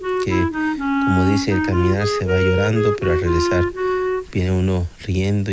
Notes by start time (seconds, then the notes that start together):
0.00 F#4
0.27 E4
0.50 D#4
0.76 C#4
1.47 D#4
1.70 F4
1.97 G#4
2.24 A#4
2.72 G#4
2.99 F#4
3.22 F4
3.72 F#4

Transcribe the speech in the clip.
que, como dice, el caminar se va llorando, pero al regresar viene uno riendo